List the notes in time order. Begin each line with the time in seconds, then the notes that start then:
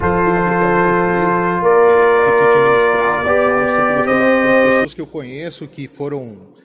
0.00 F3 F4 A4 C5
1.60 A#3 A#4 D5
3.23 B3 G4 D5
4.05 C4 C5 D#5